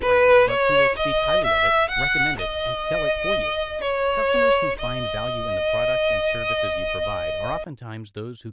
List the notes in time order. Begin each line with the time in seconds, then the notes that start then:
0.02 B4
0.48 C#5
0.96 D#5
1.43 E5
1.88 F#5
2.38 D#5
3.81 C#5
4.78 D#5